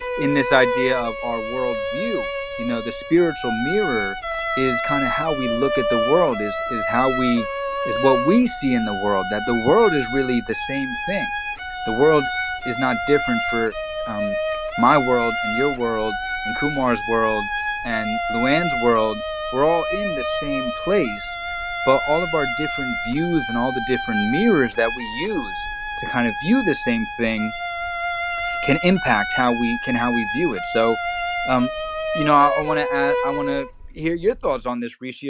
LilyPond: \new Staff \with { instrumentName = "violin" } { \time 4/4 \tempo 4 = 57 b'4 cis''2 fis''4 | e''4 d''4 e''4 cis''4 | fis''2 gis''4 fis''4 | f''4 dis''4 f''4 fis''4 |
gis''4 f''4 dis''2 | f''2 g''4. gis''16 ais''16 | gis''2 f''4. fis''8 | gis''4 f''4 dis''8. cis''16 b'4 | }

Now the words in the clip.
in this idea of our worldview you know the spiritual mirror is kind of how we look at the world is is how we is what we see in the world that the world is really the same thing. The world is not different for um, my world and your world and kumar's world and Luann's world, we're all in the same place, but all of our different views and all the different mirrors that we use to kind of view the same thing can impact how we can how we view it. So, um, you know, I, want to add, I want to hear your thoughts on this, Rishi.